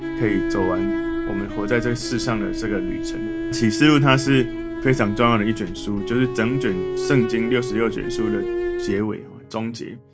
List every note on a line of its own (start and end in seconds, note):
0.00 1.49 E4
1.49 1.99 D#4
2.01 5.96 E4
5.96 7.97 F#4
8.01 9.00 F4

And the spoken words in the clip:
可以走完我们活在这世上的这个旅程。启示录它是非常重要的一卷书，就是整卷圣经六十六卷书的结尾终结。